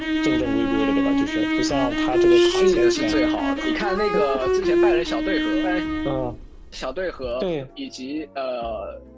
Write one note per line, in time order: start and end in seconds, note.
0.00 0.42 D#4
0.43 1.26 C#4
1.26 1.68 D#4
1.70 1.90 C#4
1.90 2.11 D#4
2.12 2.52 F4
2.52 2.73 F#4
2.74 2.95 F4
2.95 3.37 D#4
3.39 3.57 C#4
3.57 3.78 D#4
3.81 3.88 F4
3.88 3.96 F#4
3.96 4.38 G#4
4.41 4.62 F#4
4.63 5.05 F4
5.05 6.31 D#4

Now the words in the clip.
正正规规的，对吧？就是不像他这个卡虚拟的是最好的。你看那个 之前拜仁小队和拜仁嗯小队和对以及呃